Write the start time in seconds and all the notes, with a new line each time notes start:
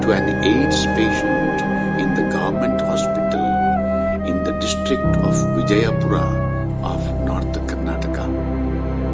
0.00 G#5
2.51 E5
3.34 F#5
3.75 E5
4.18 D#5
5.85 C#5